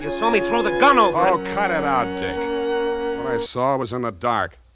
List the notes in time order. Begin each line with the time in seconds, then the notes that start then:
0.00 C#3 F4 C#5 G#5
0.60 B4
1.16 F#3 C#4 A#4 F#5
2.34 A#3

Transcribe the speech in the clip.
You saw me throw the gun over Oh, it. cut it out, Dick. What I saw was in the dark.